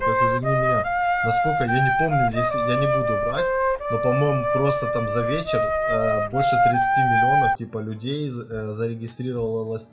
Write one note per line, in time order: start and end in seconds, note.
0.00 0.42 C5
0.42 0.83 D#5
0.83 1.66 F5
1.66 2.08 G5
2.09 2.30 F5
2.33 2.50 D#5
2.50 3.34 D5
3.36 3.78 C5
3.79 5.44 D5
5.44 6.28 D#5
6.32 6.72 F5
6.72 7.55 G5